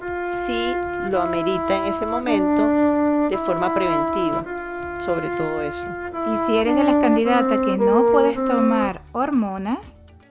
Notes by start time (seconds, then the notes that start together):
0.00 F4
1.12 E4
2.25 D4
3.31 E4
4.44 F4
6.12 E4
6.65 D4
7.23 C4
7.77 A#3
8.33 C4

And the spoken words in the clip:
si lo amerita en ese momento de forma preventiva, sobre todo eso. Y si eres de las candidatas que no puedes tomar hormonas,